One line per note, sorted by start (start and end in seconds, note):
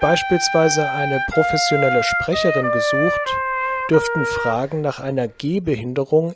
0.00 1.30 G5
1.31 2.29 F5
2.32 2.62 D#5
2.62 3.25 D5
3.25 3.90 C5
3.92 4.57 A#4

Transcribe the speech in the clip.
beispielsweise eine professionelle Sprecherin gesucht, dürften Fragen nach einer Gehbehinderung